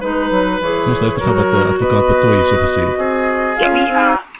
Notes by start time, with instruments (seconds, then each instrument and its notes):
0.00 bassoon G#3, clarinet D#4, oboe B4, flute B4
0.30 bassoon F#3
0.60 bassoon E3, clarinet G#4, flute C#5
1.19 bassoon F#3, clarinet F#4, oboe A#4
1.78 bassoon B3, oboe B4, flute D#5
2.97 bassoon C4, oboe G#4
3.56 bassoon C#4, clarinet F4, flute F5
3.87 bassoon C4, clarinet D#4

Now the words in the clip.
Kom ons luister gou wat uh, advokaat Patoy so gesê het. Yeah. We are,